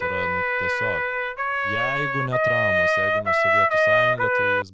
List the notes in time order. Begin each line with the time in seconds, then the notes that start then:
0.00 B4
1.36 C#5
2.31 D#5
3.25 E5
3.70 D#5
4.18 B4